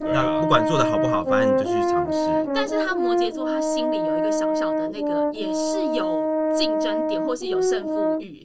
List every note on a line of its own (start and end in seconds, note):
0.01 1.24 D#4
1.24 1.64 C4
1.64 2.05 F4
2.05 2.45 D#4
2.45 2.65 C#4
2.66 2.87 D#4
2.90 3.30 F4
3.30 4.94 D#4
4.94 5.33 D4
5.33 7.39 D#4
7.40 7.81 F#4
7.81 8.22 D#4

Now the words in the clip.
啊那不管做的好不好，反正你就去尝试。但是他摩羯座，他心里有一个小小的那个，也是有竞争点，或是有胜负欲。